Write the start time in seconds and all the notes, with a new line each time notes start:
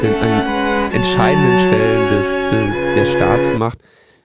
0.00 A3 C#4 A4 F#5
0.45 G#3 B4
0.90 F#3 F#4 C#5 A5
1.78 C#4 G#5
2.69 C#3 F4 B4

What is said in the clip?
an entscheidenden Stellen des, des, der Staatsmacht